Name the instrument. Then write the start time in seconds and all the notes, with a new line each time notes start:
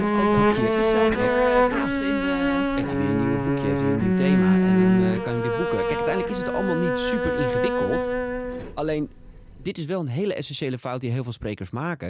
cello
0.00 G#3
0.55 A3
1.14 B3
1.70 C#4
2.83 C#3
4.00 F#3
5.15 A#3
6.28 B3